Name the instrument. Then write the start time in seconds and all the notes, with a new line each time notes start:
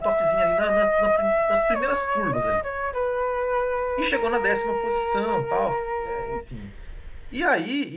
flute
0.00 E5
0.59 D#5
1.17 E5
1.74 C#5
2.33 D#5
2.63 C#5
2.93 B4
4.10 A#4